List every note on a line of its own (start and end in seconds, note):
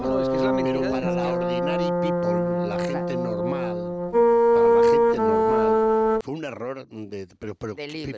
0.00 1.01 C3
1.01 4.11 F3
4.12 5.15 A#3
5.16 6.19 A3